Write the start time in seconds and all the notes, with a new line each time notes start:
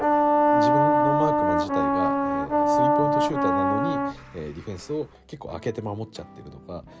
0.00 D4
1.66 C#4
2.48 D4
3.31 C#4